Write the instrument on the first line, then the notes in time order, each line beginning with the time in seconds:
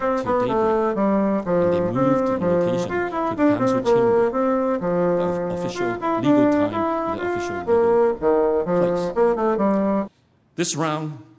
bassoon
0.00 C4
0.24 B3
0.47 A3
0.94 G3
1.45 F3
1.93 C4
2.39 F3
2.88 F4
3.11 E4
3.37 D4
3.58 C4
3.84 A#3
4.31 C4
4.80 F3
5.74 F4
6.00 E4
6.22 D4
6.71 E4
7.17 F4
7.66 A#3
8.20 D#3
8.65 F3
9.14 A#3
9.35 A3
9.57 G3